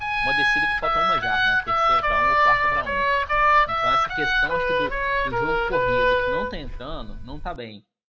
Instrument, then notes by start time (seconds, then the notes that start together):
oboe
0.00 G#5
0.82 E5
1.21 F#5
1.66 E5
2.02 D5
2.85 C#5
3.28 D5
3.67 E5
4.09 F#5
4.49 B4
4.90 C#5
5.31 A#4
5.71 B4